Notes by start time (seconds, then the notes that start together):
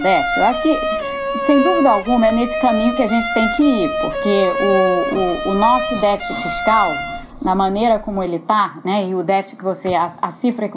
0.00 F5
0.50 D#5
1.00 C#5
2.05 D#5
3.08 F5
3.61 D#5
4.12 C#5
5.14 D#5
6.19 F5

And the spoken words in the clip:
déficit, eu acho que, sem dúvida alguma, é nesse caminho que a gente tem que ir, porque o, o, o nosso déficit fiscal, na maneira como ele está, né, e o déficit que você, a, a cifra que